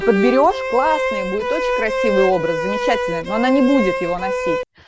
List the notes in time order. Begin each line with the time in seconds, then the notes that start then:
0.00 G4
0.50 C5
1.39 B4
1.86 C5
2.31 B4
3.24 C5
4.18 B4